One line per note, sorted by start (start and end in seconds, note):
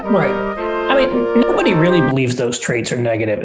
0.00 0.55 G3
0.00 0.56 G4
0.00 0.56 A#4
0.00 1.06 D#5
0.56 1.09 A3
0.56 1.62 F4
0.56 1.09 C5
1.09 1.61 A#3
1.09 1.61 A#4
1.09 1.59 D5
1.59 2.11 D#4
1.59 1.85 F#4
1.59 1.88 A4
1.59 2.11 C5
1.85 2.11 G4